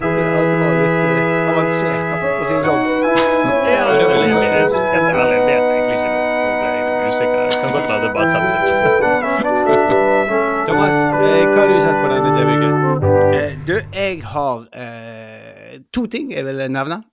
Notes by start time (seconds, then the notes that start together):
0.00 E3 G#4 B4 E5
2.21 C#4 C#5
2.62 D#4 F#4 F#5
2.85 B4
3.02 E4 G#5
3.24 D#4
3.45 C#4 C#5
3.66 B3
3.87 A3 F#5
4.30 D#4 B4
4.52 G#3
4.70 F#3 E4 G#5
4.92 E3
5.14 B3 D#4 F#5
8.15 E3 E4 G5
8.37 F#3 A4
8.59 G3 B4
8.81 A3
9.01 B3 D4 F#5
9.22 C#4 E5
9.42 D4 F#4 D5
9.65 A3 E5
9.87 G3 B4
10.27 A3 C#4 A4
10.70 D3 D4 F#5
11.11 G3 G4 B4
12.14 D3 A4
12.57 F#4
12.80 C4
12.98 G2 B3 D4 G4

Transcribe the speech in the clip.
At det var litt uh, avansert, da, for å si det sånn. Ja, det men jeg, jeg- jeg, helt ærlig, jeg vet egentlig ikke nå. Nå ble jeg usikker. Jeg kan godt være det bare satt tull. Thomas, eh, hva har du sett på denne TV-uken? Eh, du, jeg har eh, to ting jeg vil nevne.